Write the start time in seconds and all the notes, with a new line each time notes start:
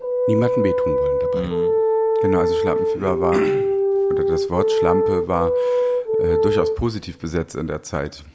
0.00 B4
1.48 A4
3.02 G4
4.52 A4
5.30 B4
6.05 A4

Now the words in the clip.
niemanden wehtun wollen dabei. genau, also Schlampenfieber war, oder das Wort Schlampe war äh, durchaus positiv besetzt in der Zeit.